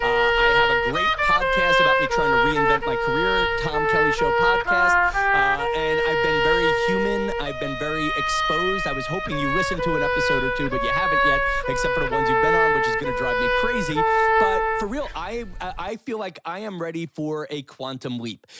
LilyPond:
\new Staff \with { instrumentName = "oboe" } { \time 4/4 \tempo 4 = 129 ais'2 dis''8 d''8 c''4~ | c''8 ais'4 a'8 ais'2 | a'4 ais'4 f'4 g'4 | ais'1 |
dis''1 | cis''4 b'2 cis''4~ | cis''4 b'4 a'2 | b'2 a'2 | }